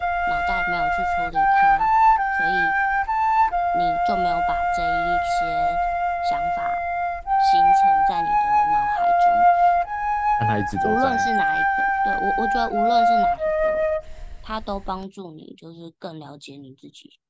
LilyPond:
\new Staff \with { instrumentName = "flute" } { \time 4/4 \tempo 4 = 137 f''2. g''4 | a''4 g''2 a''4 | f''1~ | f''1~ |
f''8 g''2 gis''4.~ | gis''8 f''2 gis''4.~ | gis''8 g''2.~ g''8~ | g''4 f''4. dis''4. | }